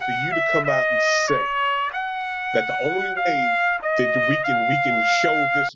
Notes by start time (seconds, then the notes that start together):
0.00 F#5
0.31 E5
0.64 D#5
1.27 C#5
1.92 F#5
3.16 F5
3.82 D#5
4.43 F5